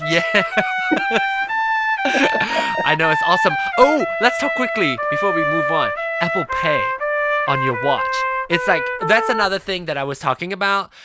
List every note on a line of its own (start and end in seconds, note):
0.00 0.50 E5
0.50 0.97 F#5
0.97 1.47 G5
1.48 1.97 A5
1.97 2.21 G5
2.21 2.46 A5
2.48 2.98 A#5
3.01 3.49 A5
3.49 3.73 G5
3.73 3.98 F5
3.98 4.97 E5
4.97 5.96 D5
5.96 6.46 E5
6.48 6.98 C5
6.99 7.47 D5
7.47 7.72 C5
7.72 7.96 B4
7.96 8.46 C5
8.50 9.00 B4
9.00 9.50 A4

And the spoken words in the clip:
Yeah. I know it's awesome. Oh, let's talk quickly before we move on. Apple Pay on your watch. It's like that's another thing that I was talking about.